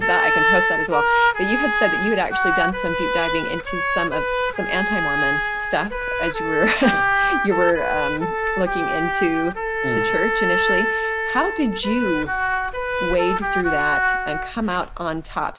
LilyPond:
\new Staff \with { instrumentName = "oboe" } { \time 4/4 \tempo 4 = 132 a'2 ais'4 gis'4~ | gis'4 fis'4 b'2 | cis''4 b'4 gis'2~ | gis'4 b'4 a'4 g'4~ |
g'8 a'8 b'4 a'4 g'4~ | g'4 a'2.~ | a'2 b'4 fis'4 | b'4 a'8 g'8 fis'2 | }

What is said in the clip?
to that, I can post that as well. But you had said that you had actually done some deep diving into some of some anti-Mormon stuff as you were you were um, looking into mm. the church initially. How did you wade through that and come out on top,